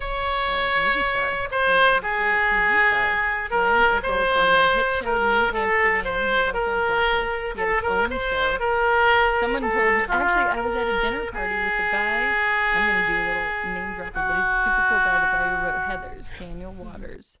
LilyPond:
\new Staff \with { instrumentName = "oboe" } { \time 4/4 \tempo 4 = 119 cis''2. c''4 | gis'2. ais'4 | c''2 ais'4 a'4 | c''4 ais'2 a'8 ais'8 |
c''4 ais'2 a'4 | f'4 ais'4. gis'4.~ | gis'1 | fis'1 | }